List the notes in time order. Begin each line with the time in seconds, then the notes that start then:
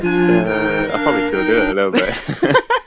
0.00 F3 D4 F4 G#5
0.43 D#3 D#4 A#4 G5
0.88 A#3 D4 F5
1.32 D#4 G5
1.53 D4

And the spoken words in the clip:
Uh, I probably still do it a little bit